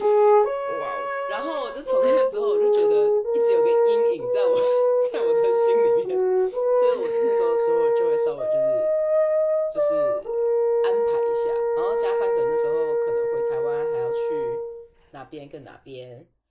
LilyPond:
\new Staff \with { instrumentName = "horn" } { \time 4/4 \tempo 4 = 129 gis'4 cis''2. | c''4 gis'2 ais'4~ | ais'4 b'2 ais'4~ | ais'4 fis'4 b'4 ais'4~ |
ais'2 dis''2~ | dis''4 d''4 ais'2~ | ais'1~ | ais'1 | }